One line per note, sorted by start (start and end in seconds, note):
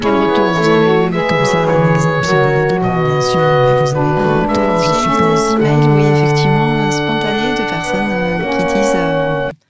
0.00 0.27 C#4
0.00 0.84 E4
0.00 0.53 G#4
0.00 1.11 C#5
0.27 0.55 B3
0.55 1.12 A3
0.55 1.11 A4
0.84 1.12 F#4
1.11 1.40 G#3
1.11 2.23 G#4
1.11 2.24 B4
1.11 1.67 E5
1.40 1.68 F#3
1.68 2.25 E3
1.68 2.80 C#5
2.23 2.81 F#3
2.23 3.91 F#4
2.23 2.80 A#4
2.81 3.36 B2
2.81 3.93 B4
2.81 3.94 D#5
3.36 4.21 B3
3.91 5.03 D4
3.91 4.45 F#4
3.91 4.48 B4
4.22 4.47 A3
4.45 5.02 G#3
4.45 5.01 B4
4.45 5.60 E5
5.02 5.58 A3
5.02 5.59 C#4
5.02 7.83 A4
5.60 7.28 D3
5.60 8.41 D4
5.60 9.51 F#5
7.30 7.83 D4
7.83 8.39 B3
7.83 8.41 B4
8.41 9.51 A#3
8.41 9.51 C#4
8.41 9.51 C#5